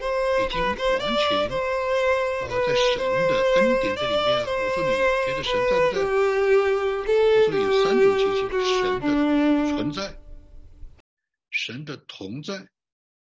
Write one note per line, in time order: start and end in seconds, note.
0.00 0.49 C5
0.51 0.76 B4
0.78 0.99 C5
0.99 1.48 D5
1.49 2.47 C5
2.49 2.98 B4
2.98 3.96 C5
3.96 4.45 D5
4.45 5.43 C5
5.45 5.94 B4
5.94 7.04 G4
7.06 7.51 A4
7.51 8.49 G4
8.51 9.00 F#4
9.00 9.99 D4